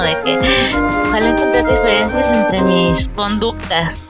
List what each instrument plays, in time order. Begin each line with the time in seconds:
0.00 tuba A#3, trombone A#4, horn C#5, trumpet G5
0.22 tuba C4, trombone G#4, horn C5, trumpet F5
0.45 trombone G4, trumpet G5
0.70 tuba D4, trombone F4, horn A#4, trumpet F5
0.90 horn G#4
1.18 trombone D#4, tuba D#4, horn G4, trumpet G5
1.64 tuba A3, horn C5, trumpet F5
2.08 tuba B3, trombone D4, horn D5, trumpet G5
2.56 tuba C4, trombone D#4, horn G4, trumpet C5